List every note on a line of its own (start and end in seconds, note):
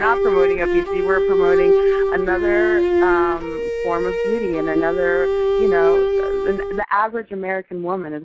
0.00 0.57 G4
0.59 0.85 F4
0.85 2.26 G4
2.26 3.40 F4
3.41 4.53 A#4
4.53 6.80 G4